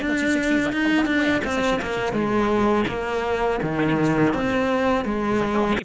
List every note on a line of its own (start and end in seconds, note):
0.00 0.72 D4
0.72 1.05 D#4
1.05 1.41 D4
1.44 1.80 C4
1.81 2.12 A#3
2.12 2.85 G#3
2.87 3.59 A#3
3.62 4.33 D#3
4.33 5.05 C4
5.05 5.77 G#3